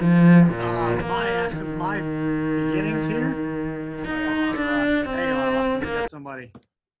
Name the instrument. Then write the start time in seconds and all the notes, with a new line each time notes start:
cello
0.00 F3
0.49 A#2
1.00 A#3
1.53 D#3
4.04 D#4
4.56 D4
5.05 C4
5.84 A#3